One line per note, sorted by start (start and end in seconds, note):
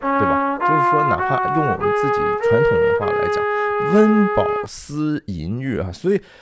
0.02 0.60 C#4
0.60 1.18 F4
1.18 1.78 F#4
1.80 2.40 G#4
2.40 3.00 A#4
3.01 4.66 G#4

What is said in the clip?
对吧？就是说，哪怕用我们自己传统文化来讲，温饱思淫欲啊，所以